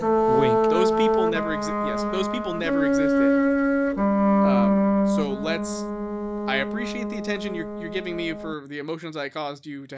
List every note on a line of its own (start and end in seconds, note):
0.00 1.32 A3
1.33 2.63 G#3
2.63 3.95 C#4
3.96 5.25 G3
5.25 8.54 G#3